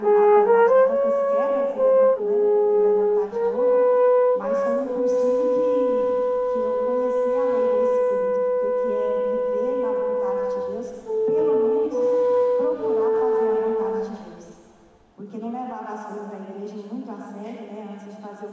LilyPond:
\new Staff \with { instrumentName = "horn" } { \time 4/4 \tempo 4 = 136 gis'4 ais'8 c''8 cis''2 | c''4 gis'2~ gis'8 ais'8 | b'2 cis''4 b'4~ | b'1~ |
b'1~ | b'1~ | b'4 a'2 b'4~ | b'4 a'2. | }